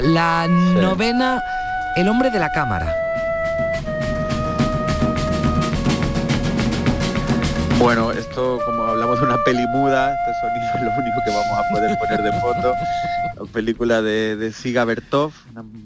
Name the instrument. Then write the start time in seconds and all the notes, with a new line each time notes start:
flute
0.02 C#5
0.99 F#5
2.84 E5
3.84 D#5
5.72 C#5
8.57 D5
9.53 F5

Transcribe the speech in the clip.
La novena, El hombre de la cámara. Bueno, esto como hablamos de una peli muda, este sonido es lo único que vamos a poder poner de foto. La película de, de Siga Bertov, una